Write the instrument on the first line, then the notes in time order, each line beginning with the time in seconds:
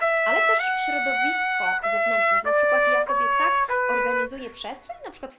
trumpet
0.00 E5
0.59 F#5
1.82 E5
2.45 D5
3.07 C#5
3.68 B4